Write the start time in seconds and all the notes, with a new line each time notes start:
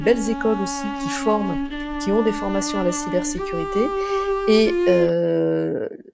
0.00 C#4
1.70 D4
3.37 G4
4.65 F4